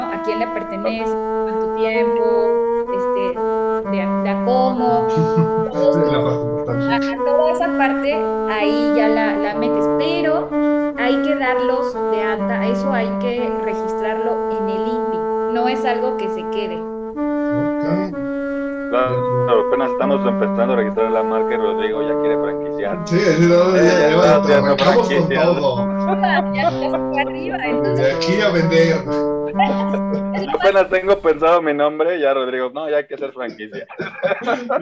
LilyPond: \new Staff \with { instrumentName = "bassoon" } { \time 4/4 \tempo 4 = 63 e'4 a4 ais4 b8 a8 | g4 a4 d4 cis'8 b8 | cis'8 a8 d'4 d4 d'8 cis'8 | b8 a8 g4 a2~ |
a2 d'4 cis'4 | b4 g4 a4 d4 | gis4 a8 g8 fis4 g4 | c4 d8 e8 fis8 d8 g4 | }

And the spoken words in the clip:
A quién le pertenece, cuánto tiempo, este, de, de a cómo. la parte importante. toda esa parte ahí ya la, la, metes, pero hay que darlos de alta, eso hay que registrarlo en el INPI, no es algo que se quede. Ok. Claro, apenas estamos empezando a registrar la marca y Rodrigo ya quiere franquiciar. Sí, no, ya, eh, ya, con todo. Ya, ya arriba. De aquí a vender. Apenas tengo pensado mi nombre, ya Rodrigo, no, ya hay que hacer franquicia.